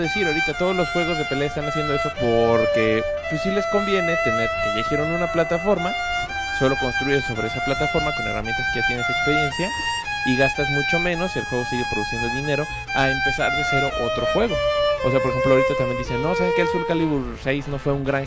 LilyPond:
\new Staff \with { instrumentName = "violin" } { \time 4/4 \tempo 4 = 112 g''4 f''2 e''4 | d''2 e''2~ | e''2~ e''8. f''4 g''16~ | g''4.~ g''16 f''2 g''16~ |
g''8. f''4 ais''4 gis''4 g''16~ | g''8. gis''2.~ gis''16 | g''4 f''4 dis''4 d''4 | c''2 ais'2 | }